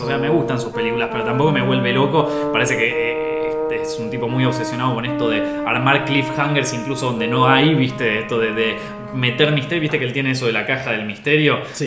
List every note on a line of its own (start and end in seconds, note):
0.00 0.69 A#2
0.72 1.08 A#3
1.08 1.43 A3
1.43 2.14 G3
2.14 2.85 D3
2.88 4.27 D#3
4.27 4.98 D#4
5.04 5.70 D4
5.70 7.13 D#4
7.14 7.85 D#3
7.86 10.00 G#3